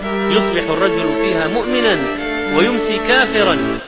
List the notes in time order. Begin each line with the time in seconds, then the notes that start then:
0.00 G3 G4 A#4 E5
0.55 A3 E4 A4 C#5
1.60 A#3 F4 D5
1.66 D4
1.90 G4 E5
2.17 A3 A4 F5
2.45 G3
2.70 A3 E5
3.25 A2 C#4
3.52 G4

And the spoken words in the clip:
يصبح الرجل فيها مؤمنا ويمسي كافرا